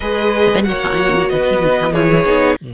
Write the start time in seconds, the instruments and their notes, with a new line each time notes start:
0.00 cello G#3, viola G#4, violin B4 D#5
0.62 cello A#3, viola F#4, violin C#5 F#5
1.29 cello B3, violin B4 D#5
1.92 cello E3, viola E4, violin G#4 C#5
2.24 cello B3, viola D#4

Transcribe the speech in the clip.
Verbände, Vereine, Initiativen, Kammern